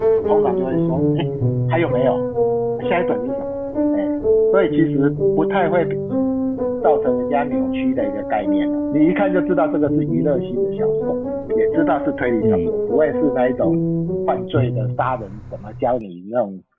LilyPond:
\new Staff \with { instrumentName = "tuba" } { \time 4/4 \tempo 4 = 128 a8 gis8 fis8 e8 d8 cis8 b,4 | b4 ais4 b4 cis'4 | d'4 a4 d4 g4~ | g4 c'4 b8 a8 b4 |
c'4 cis'4 d'2~ | d'4 d8 e8 fis8 g8 a8 b8 | cis'8 a8 d'8 cis'8 b8 a8 gis8 ais8 | b4 e4 fis4 b,4 | }